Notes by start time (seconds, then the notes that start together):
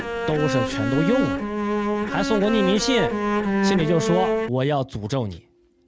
0.00 A#3
0.35 C4
0.71 C#4
1.39 G#3
2.08 C#4
2.44 C4
2.77 A#3
3.10 G#3
3.44 G3
3.81 A3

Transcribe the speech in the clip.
都是全都用了，还送过匿名信，信里就说我要诅咒你。